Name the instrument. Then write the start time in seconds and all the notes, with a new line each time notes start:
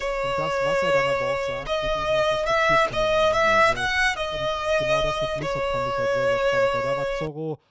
violin
0.00 C#5
1.66 D#5
2.45 E5
2.92 D#5
3.32 E5
3.76 F#5
4.16 D#5
5.42 C#5